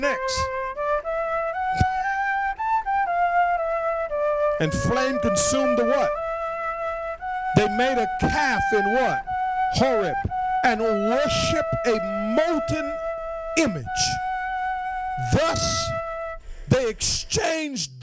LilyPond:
\new Staff \with { instrumentName = "flute" } { \time 4/4 \tempo 4 = 117 c''4. d''8 e''4 fis''4 | g''4 a''8 g''8 f''4 e''4 | d''4 cis''4 d''2 | e''2 fis''2 |
g''2 fis''4 e''8 fis''16 g''16 | fis''4 e''2.~ | e''2. fis''4~ | fis''2 e''2 | }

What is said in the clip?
next? and flame consumed the what? They made a calf in what? Horeb and worship a molten image. Thus, they exchanged